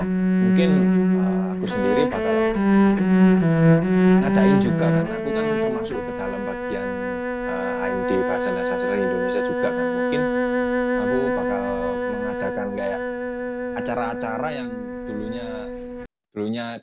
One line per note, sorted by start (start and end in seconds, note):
0.00 1.66 F#3
1.69 2.11 B3
2.13 2.54 A3
2.54 2.97 G3
2.99 3.40 F#3
3.40 3.82 E3
3.82 4.22 F#3
4.22 4.64 G3
4.66 5.06 E3
5.06 5.90 A3
5.92 16.06 B3